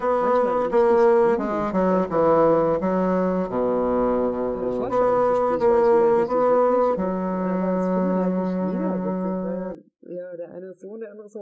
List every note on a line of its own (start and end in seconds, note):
0.00 0.70 B3
0.71 1.38 A#3
1.38 1.72 G#3
1.72 2.07 F#3
2.09 2.79 E3
2.80 3.48 F#3
3.48 4.88 B2
4.89 5.58 B3
5.59 6.27 A#3
6.27 6.96 B3
6.96 9.75 F#3